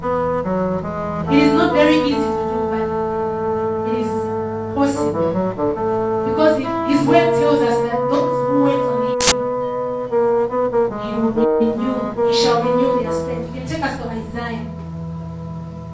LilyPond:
\new Staff \with { instrumentName = "bassoon" } { \time 4/4 \tempo 4 = 143 b4 fis4 gis4 a4 | b4 a2.~ | a2.~ a8. d16~ | d16 e8 fis8 d8 a2 e'16~ |
e'8. ais2 b4~ b16~ | b1 | ais4 b8 ais8 gis4 dis4 | gis4 ais4 b4 e4 | }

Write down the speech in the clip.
It is not very easy to do, but it is possible. Because His word tells us that those who wait on Him, He will renew, He shall renew their strength. You can take us to Isaiah.